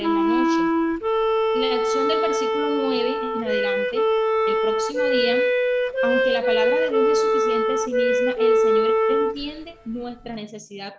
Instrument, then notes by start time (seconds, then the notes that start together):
clarinet
0.00 E4
1.00 A4
3.44 B4
3.93 A4
4.93 B4
5.93 C5
6.41 B4
6.91 A4
7.90 B4
8.37 A4